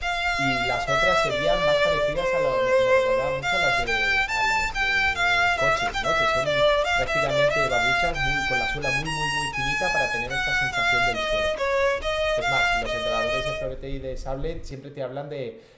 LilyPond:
\new Staff \with { instrumentName = "violin" } { \time 4/4 \tempo 4 = 140 f''2 e''4 d''4~ | d''4 c''2. | f''4 g''4 a''4 g''4 | f''4 e''8 f''16 g''16 e''4 d''4 |
f''8 e''8 d''8 e''8 f''4 g''4~ | g''8 gis''8 ais''4~ ais''16 gis''4.~ gis''16 | fis''4 f''4 dis''4 cis''4 | dis''4 f''4 dis''2 | }